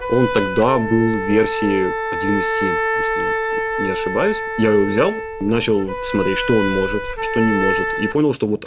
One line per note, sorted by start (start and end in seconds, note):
0.00 0.65 B4
0.66 5.86 A4
5.86 7.16 B4
7.16 8.14 A4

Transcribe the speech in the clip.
Он тогда был в версии 1.7, если я не ошибаюсь. Я его взял, начал смотреть, что он может, что не может, и понял, что вот